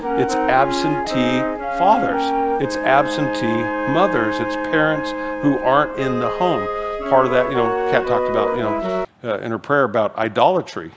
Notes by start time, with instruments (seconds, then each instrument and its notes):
0.00 bassoon A#3, clarinet C#4, flute A#4 F#5
0.27 bassoon C4, clarinet D#4
0.51 bassoon C#4, clarinet F4, flute G#5
0.58 flute G#4
1.05 bassoon C4, clarinet D#4, flute D#5
1.56 clarinet C#4, bassoon C#4, flute F5
2.11 bassoon A#3, flute A#4 G5
2.60 bassoon G#3, clarinet D#4, flute C5 G#5
5.94 clarinet G#4, flute D#5
6.98 bassoon C#4, flute C#5 E5
7.26 bassoon B3
7.50 bassoon A#3, clarinet F#4, flute F#5
8.03 bassoon B3, flute B4 D#5
8.34 bassoon A#3
8.56 bassoon G#3, clarinet E4, flute E5
8.81 bassoon F#3, clarinet F#4, flute A#4